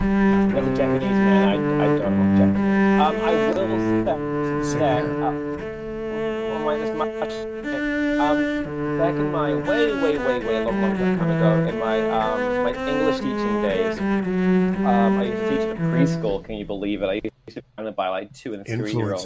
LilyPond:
\new Staff \with { instrumentName = "cello" } { \time 4/4 \tempo 4 = 118 g4 c4 g4 d4 | g,4 g4 a4 a,4 | d2. a4~ | a2. d'4~ |
d'4 d2 d'8 cis'8 | b8 a8 g8 fis8 e4 a4 | b4 c'4 gis4 a8 g8 | fis4 g4 a4 e4 | }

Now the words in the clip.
halfway That's down a Japanese page. man. I, I don't look Japanese. Um, I will say the same that, hair. Uh, well, my, this much. Um, back in my way, way, way, way long, long time ago, in my um, my English teaching days, um, I used to teach at a preschool. Can you believe it? I used to run it by like two and three year olds.